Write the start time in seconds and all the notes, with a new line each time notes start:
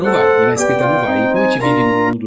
0.00 A3 A4 C5 F#5
0.54 B3 G4 D5 G5
0.81 F4
1.06 C4 D#4 C5
1.35 G#5
1.58 D4 F4 A#4 A#5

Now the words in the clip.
não vai, e na escrita não vai. E como a gente vive num mundo